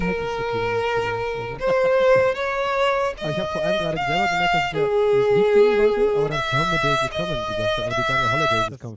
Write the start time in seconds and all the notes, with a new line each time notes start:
0.00 A#4
1.59 C5
2.35 C#5
3.17 D#5
3.95 F5
4.73 G#4
6.31 E5
7.11 D#5
7.89 E5